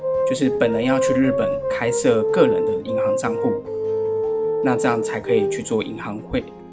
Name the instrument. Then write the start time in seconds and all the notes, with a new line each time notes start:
horn
0.00 C5
0.41 G#4
0.61 A#4
0.81 C5
1.21 C#5
1.61 C5
1.83 A#4
2.03 A4
2.85 C5
3.23 A#4
3.64 A4
5.23 G4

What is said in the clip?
就是本人要去日本开设个人的银行账户，那这样才可以去做银行汇